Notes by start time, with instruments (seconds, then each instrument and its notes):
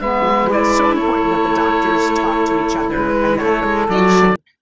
0.00 cello G#3, clarinet B3, saxophone B4, oboe E5
0.49 clarinet E4, oboe D5
0.95 cello A3, saxophone A4, oboe C#5
2.91 cello G#3, oboe B4, saxophone B4
3.37 cello A3, saxophone A4, oboe C#5
3.63 cello G#3
3.88 cello F#3, clarinet F#4, oboe D5